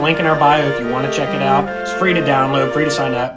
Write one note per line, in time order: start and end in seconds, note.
0.00 0.81 A#3
0.00 0.82 F4
0.00 1.64 A#4
0.00 0.81 D5
0.81 1.23 A3
0.81 1.63 G4
0.81 1.62 D#5
1.27 1.67 G3
1.64 2.46 A3
1.64 3.25 F4
1.64 2.45 C5
1.64 2.04 F5
2.04 2.42 D#5
2.42 3.25 A#3
2.42 3.25 A#4
2.42 3.23 D5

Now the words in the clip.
link in our bio if you want to check it out. It's free to download, free to sign up.